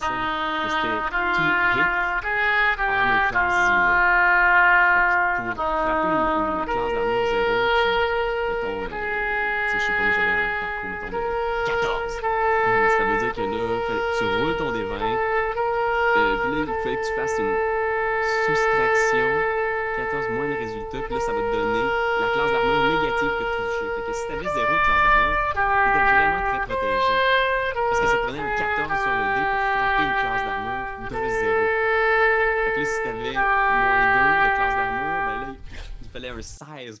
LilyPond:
\new Staff \with { instrumentName = "oboe" } { \time 4/4 \tempo 4 = 54 dis'4 f'4 gis'8 g'8 f'4~ | f'4 dis'4 ais'2 | gis'2 ais'4 a'4 | ais'4. a'8 ais'4 a'4~ |
a'2. ais'4~ | ais'2 d''4 g'4 | c''4 ais'8 gis'8 g'2 | a'2 g'2 | }